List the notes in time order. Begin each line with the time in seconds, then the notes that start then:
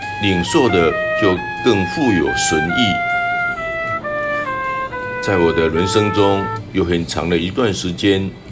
0.00 G#5
0.46 A#5
0.68 F5
0.90 D#5
1.35 G#5
2.25 G5
2.68 F5
3.56 E5
4.03 D5
4.45 C5
4.91 B4
5.74 A4